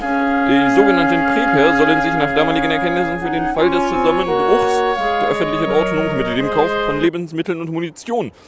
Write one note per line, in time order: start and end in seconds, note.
0.00 3.18 C#4
0.00 2.13 C#4
0.00 3.53 G#4
0.00 3.18 F5
2.16 3.56 C#3
3.19 3.54 D#4
3.19 3.54 F#5
3.54 3.90 C#4
3.54 4.24 F4
3.54 6.37 C#5
3.54 4.24 G#5
3.90 4.25 C4
4.24 4.96 A#3
4.24 4.94 F#4
4.24 4.95 F#5
4.95 5.65 G#3
4.95 5.65 G#4
4.95 5.31 F5
5.32 7.07 D#5
5.65 6.35 F#3
5.65 6.36 A#4
6.37 7.07 G#3
6.37 7.07 G#4
6.37 7.07 C5